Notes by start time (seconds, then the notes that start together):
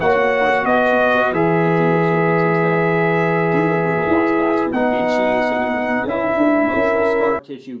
0.00 A#3 F#4 C#5 F#5
0.64 B3 B4 D#5
1.32 E3 G#4 E5
4.06 E4
4.71 B3 D#4 F#5
6.04 C#4 E4 E5
6.36 D4
6.73 C#4 A#4